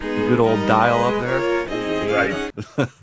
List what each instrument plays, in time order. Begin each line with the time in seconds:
0.00 cello G#3, viola B3, violin D#4 G#4
0.42 cello G3, viola D#4, violin A#4 D#5
0.81 cello G#3, viola G#4, violin B4
1.24 cello A#3, viola F4, violin A#4 C#5
1.67 cello C4, viola D#4, violin G#4 D#5
2.08 cello C#4, viola C#4, violin F5
2.29 viola D#4, violin F#5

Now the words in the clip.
the good old dial up there. Oh yeah. Right.